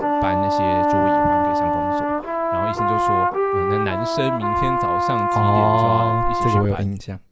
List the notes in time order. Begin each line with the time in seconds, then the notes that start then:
0.00 D4
2.23 E4
2.77 F4
3.33 G4
3.89 E4
4.41 F4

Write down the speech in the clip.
搬那些桌椅还给乡公所。然后一心就说，呃，那男生明天早上几点就要一起去搬？哦、这个我有印象。